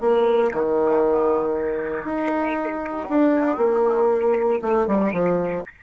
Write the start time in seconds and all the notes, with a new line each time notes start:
0.00 A#3
0.52 D#3
2.04 D#4
3.09 D4
3.57 A#3
4.61 A3
4.87 G3
5.12 F3